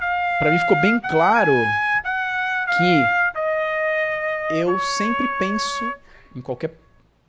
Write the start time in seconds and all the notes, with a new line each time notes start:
0.00 F5
1.02 F#5
1.34 G#5
2.04 F#5
2.66 F5
3.34 D#5
4.66 C#5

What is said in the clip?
Para mim ficou bem claro que eu sempre penso em qualquer